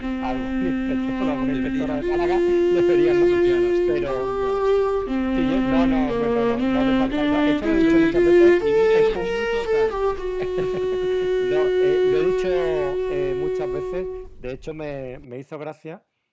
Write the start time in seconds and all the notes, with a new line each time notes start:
0.00 C4
2.02 F4
4.06 G4
5.07 C4
6.08 A#3
6.58 C4
7.11 D4
7.63 E4
8.13 F4
8.61 A4
9.15 A#4
9.65 A4
9.90 G4
10.18 F#4